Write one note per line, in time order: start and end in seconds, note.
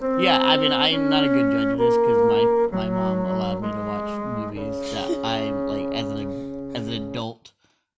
0.00 0.90 C4
0.90 1.77 C#4
1.77 2.68 A#3
2.71 3.60 F#3
3.60 4.51 G#3
4.55 7.22 C#3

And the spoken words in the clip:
Yeah. I mean, I'm not a good judge of this because my my mom allowed me to watch movies that I'm like as an as an adult